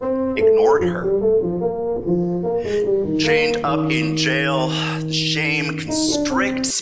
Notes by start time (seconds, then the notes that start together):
0.01 C4
0.39 A3
0.80 F3
1.02 G3
1.21 A3
1.42 F3
1.60 A#3
2.05 F3
2.43 A#3
2.64 G#3
2.85 G3
3.04 D#3
3.24 A#3
3.63 D#3
5.88 D#4
6.11 D4
6.29 C4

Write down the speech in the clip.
ignored her. Chained up in jail, the shame constricts